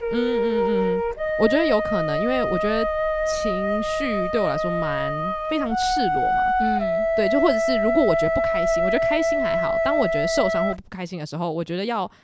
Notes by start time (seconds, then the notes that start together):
0.00 A#4
1.16 D#5
5.68 F#5
6.79 E5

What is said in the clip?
嗯嗯嗯，我觉得有可能，因为我觉得。情绪对我来说蛮非常赤裸嘛，嗯，对，就或者是如果我觉得不开心，我觉得开心还好。当我觉得受伤或不开心的时候，我觉得要